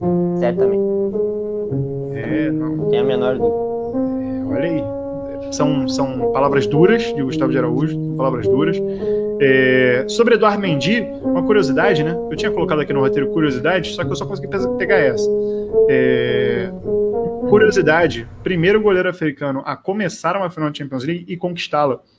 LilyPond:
\new Staff \with { instrumentName = "tuba" } { \time 4/4 \tempo 4 = 107 f4 g4 gis4 cis4 | dis4 gis4 ais4 c'4 | cis'2 c'4 ais8 gis8 | ais4 dis2 g4 |
gis2. cis'4 | c'4 ais4 gis8 fis8 gis4~ | gis4 cis4 b8 a8 gis4 | a4 gis8 fis8 gis8 ais8 b4 | }